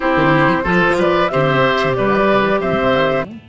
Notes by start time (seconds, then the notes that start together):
0.00 C4 E4 G4 C5
0.63 F3 F4 A4
0.98 B4 D5
1.28 C4 G4 C5 E5
1.95 G3 B4 D5
2.60 C4 C5 E5